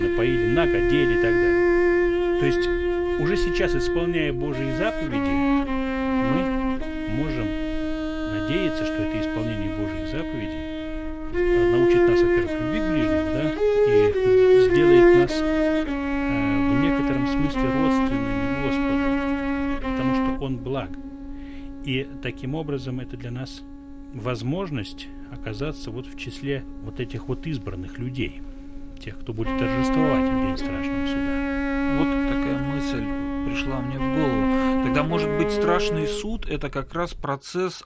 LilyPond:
\new Staff \with { instrumentName = "viola" } { \time 4/4 \tempo 4 = 53 f'1 | dis'8 cis'8 c'4 dis'2~ | dis'2 f'4 dis'4 | gis'8 fis'8 f'8 dis'8 cis'4. c'8 |
cis'4. c'8 cis'2~ | cis'1~ | cis'2 c'4 cis'4~ | cis'2 c'4 gis4 | }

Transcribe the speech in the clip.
напоили, наг, одели и так далее. То есть уже сейчас, исполняя Божьи заповеди, мы можем надеяться, что это исполнение Божьих заповедей научит нас, во-первых, любви к ближнему, да, и сделает нас э, в некотором смысле родственными Господу, потому что Он благ. И таким образом это для нас возможность оказаться вот в числе вот этих вот избранных людей, тех, кто будет торжествовать в день страшного суда. Вот такая мысль пришла мне в голову. Тогда, может быть, страшный суд– это как раз процесс,